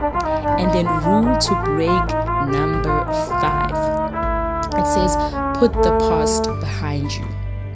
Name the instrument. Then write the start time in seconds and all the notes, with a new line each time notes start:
trombone
0.00 D4
0.13 F4
0.24 D#4
0.42 D4
0.62 D#4
0.85 F4
1.02 D4
1.24 D#4
1.47 F4
1.63 G4
1.86 F4
2.07 D#4
2.26 F4
2.47 G4
2.86 F4
3.06 D#4
3.30 F4
3.70 D#4
4.12 E4
4.70 D4
5.31 C#4
5.74 A3